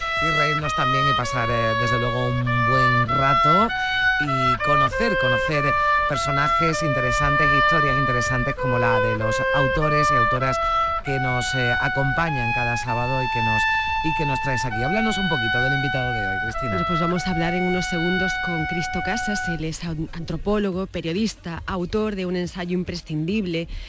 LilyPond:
\new Staff \with { instrumentName = "oboe" } { \time 4/4 \tempo 4 = 98 e''4 dis''4 cis''2 | d''4 e''4 fis''4 e''8 d''8 | c''4 d''4 e''4 d''4~ | d''2 b'4 c''4 |
d''4 e''4 fis''2 | gis''4 a''2. | fis''2. e''4 | fis''1 | }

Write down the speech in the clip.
y reírnos también y pasar, eh, desde luego, un buen rato y conocer, conocer personajes interesantes, historias interesantes como la de los autores y autoras que nos eh, acompañan cada sábado y que nos y que nos traes aquí. Háblanos un poquito del invitado de hoy, Cristina. Pues vamos a hablar en unos segundos con Cristo Casas. Él es an- antropólogo, periodista, autor de un ensayo imprescindible